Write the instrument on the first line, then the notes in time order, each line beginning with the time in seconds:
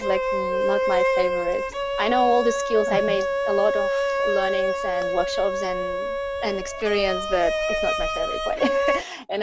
violin
0.00 C5
1.73 C#5
6.85 D#5
8.59 C#5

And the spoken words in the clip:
is like not my favorite. I know all the skills. I made a lot of learnings and workshops and and experience, but it's not my favorite play. and